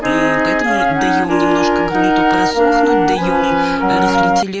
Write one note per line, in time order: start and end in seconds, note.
0.00 0.64 C4
0.00 0.63 D#4
0.00 1.27 G#4
0.00 0.63 D#5
0.64 1.27 C#4
0.64 0.95 C#4
0.64 0.93 F5
0.93 1.27 D#4
0.93 1.25 F#5
1.25 1.90 D4
1.25 1.90 F4
1.25 3.16 A#4
1.25 1.88 G#5
1.88 2.53 D#4
1.88 2.54 D#4
1.88 2.52 F#5
2.54 3.17 A#3
2.54 3.18 D4
2.54 2.86 F5
2.86 3.15 F#5
3.15 3.81 F3
3.15 4.43 C#4
3.15 3.79 B4
3.15 3.78 G#5
3.79 4.43 F#3
3.79 4.42 A#4
3.79 4.11 F#5
4.12 4.43 F5